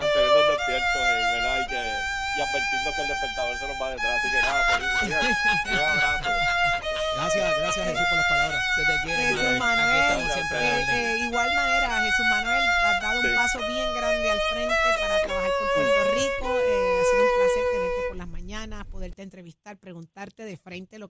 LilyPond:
\new Staff \with { instrumentName = "violin" } { \time 4/4 \tempo 4 = 106 d''4 f''2 g''4~ | g''2. gis''4 | f''8 fis''8 gis''4 fis''4 f''4 | dis''2 f''4 fis''4 |
gis''8 fis''8 f''4 gis''2 | f''4 fis''4 f''4 fis''4 | dis''2 e''8 dis''8 cis''4~ | cis''4 b'2. | }